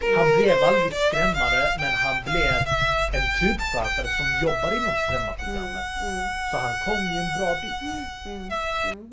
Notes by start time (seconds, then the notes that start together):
0.01 A#4
0.46 C5
0.91 D5
1.12 E5
1.34 F5
1.77 G5
2.26 F5
2.65 E5
3.12 G5
3.58 A5
3.83 G5
4.03 F#5
4.46 E5
5.38 F#5
8.49 E5